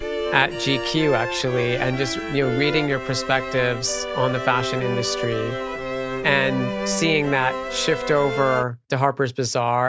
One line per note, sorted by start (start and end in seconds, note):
0.00 0.24 D4
0.00 1.43 F4
0.00 0.46 A4
0.00 0.47 D5
0.24 0.48 C4
0.50 0.97 A#3
0.50 0.97 D5
0.50 0.96 A#5
0.96 1.43 F4
0.96 1.45 C5
0.96 1.43 A5
1.43 1.67 E4
1.43 1.67 G4
1.43 1.69 C#5
1.43 2.39 G5
1.68 1.90 D4
1.68 1.92 F4
1.68 1.92 D5
1.90 2.14 C#4
1.90 2.40 E4
1.90 2.40 E5
2.16 2.38 A3
2.38 2.86 D4
2.38 2.87 F4
2.38 2.61 A4
2.38 2.89 F5
2.61 2.85 B4
2.87 3.85 C4
2.87 8.15 G4
2.87 3.83 C5
2.87 3.85 E5
3.83 4.29 B3
3.83 4.55 D5
3.83 4.33 D5
4.29 4.77 C4
4.29 4.81 E5
4.58 4.80 C5
4.79 5.03 G3
4.79 5.03 B4
4.79 5.29 D5
5.03 5.27 B3
5.03 5.50 D5
5.31 5.75 C4
5.31 6.22 E5
5.50 5.62 C5
5.65 5.77 B4
5.75 6.23 C3
5.75 6.24 C5
6.22 7.21 G3
6.22 7.20 B4
6.22 7.18 D5
7.21 7.67 C4
7.21 8.63 C5
7.21 8.15 E5
7.67 8.15 B3
8.15 8.63 A3
8.15 8.63 A4
8.15 8.63 F5